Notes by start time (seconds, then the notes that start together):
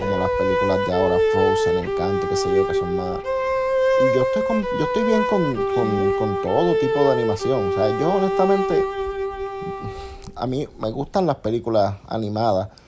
0.00 B4
0.91 A4
1.85 G4
3.23 C5
4.62 B4
5.54 G4
6.47 A4
7.38 G4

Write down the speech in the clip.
como las películas de ahora Frozen Encanto y qué sé yo que son más y yo estoy con, yo estoy bien con, con, Sí. con todo tipo de animación o sea yo honestamente a mí me gustan las películas animadas